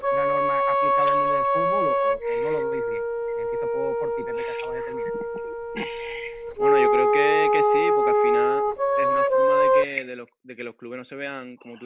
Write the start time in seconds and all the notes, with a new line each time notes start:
0.00 C#5
2.17 A#4
6.56 G#4
8.76 C#5
9.29 C5